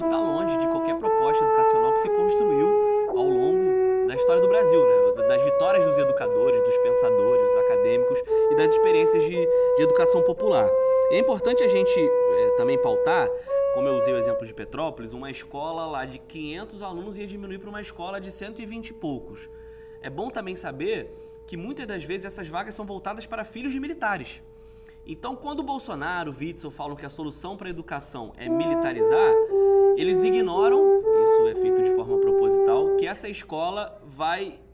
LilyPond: \new Staff \with { instrumentName = "horn" } { \time 4/4 \tempo 4 = 58 e'4 a'4 gis'4 fis'4 | b'4 cis''4 b'2 | a'4 b'4 c''4 b'4~ | b'4 cis''4 a'2~ |
a'1~ | a'1~ | a'2.~ a'8 e'8 | a'8 g'8 fis'8 g'8 a'8 fis'8 g'4 | }